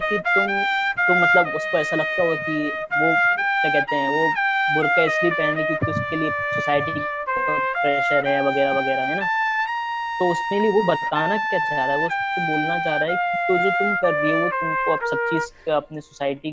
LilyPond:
\new Staff \with { instrumentName = "trumpet" } { \time 4/4 \tempo 4 = 124 dis''8 f''8 g''4 f''4 dis''4~ | dis''2 f''4 g''4 | ais''4 g''4 f''8 dis''8 d''8 dis''8 | d''2. c''4 |
f''4 g''2 a''4 | ais''2. a''4~ | a''4 g''2 f''4~ | f''4 d''4 c''4 ais'4 | }